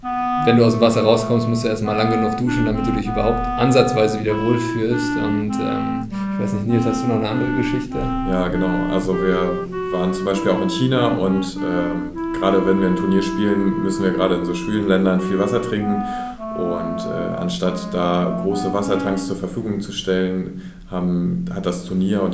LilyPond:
\new Staff \with { instrumentName = "clarinet" } { \time 4/4 \tempo 4 = 99 b4 a2 b4 | d'8 c'8 b2 e'4 | d'4 c'4 g4 c'4 | d'4 c'4 d'4 g'4 |
fis'4 e'4 d'8 cis'8 d'4 | e'1~ | e'4 fis'4 b4 a4~ | a4 gis4 a8 b8 cis'4 | }